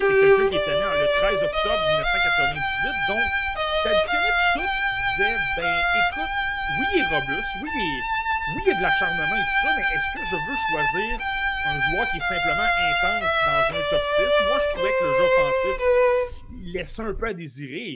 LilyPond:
\new Staff \with { instrumentName = "violin" } { \time 4/4 \tempo 4 = 118 g'4 d''2 dis''4 | f''4 g''2 dis''4 | f''4 g''2 f''4 | g''2. a''4~ |
a''4 g''2. | a''2 g''2 | f''2 e''4 d''4~ | d''4 c''2 b'4 | }